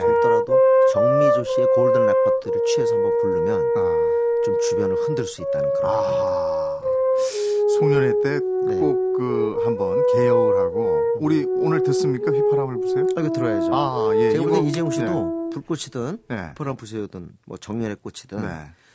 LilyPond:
\new Staff \with { instrumentName = "horn" } { \time 4/4 \tempo 4 = 123 ais'4 c''4 d''4 c''4~ | c''4 ais'2.~ | ais'2. cis''4~ | cis''2 c''4 gis'4~ |
gis'4 fis'2 gis'8 ais'8 | b'2 ais'4 fis'4~ | fis'4 gis'4 fis'4 e'4~ | e'8 a'4 gis'8 e'2 | }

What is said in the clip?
젊더라도 정미조 씨의 골든 레퍼토리를 취해서 한번 부르면 아. 좀 주변을 흔들 수 있다는 그런. 아. 송년회 때 네. 꼭그 한번 개혁을 하고 우리 오늘 듣습니까? 휘파람을 부세요? 아, 이거 들어야죠. 아, 예. 제가 볼때 이거- 이재용 씨도 불꽃이든 네. 휘파람 부세요든 뭐 정열의 꽃이든 네.